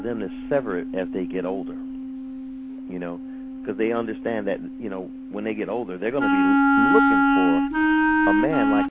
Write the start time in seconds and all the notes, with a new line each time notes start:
0.00 C4
6.17 C#4
7.70 D#4
8.48 C#4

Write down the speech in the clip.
them to sever it as they get older. You know, because they understand that, you know, when they get older, they're going to be looking for a man like